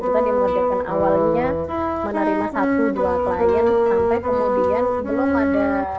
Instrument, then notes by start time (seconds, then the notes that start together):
bassoon
0.00 B3
0.87 E3
1.67 E4
2.13 D#4
2.52 C#4
2.95 B3
3.37 A#3
4.21 B3
5.03 C#4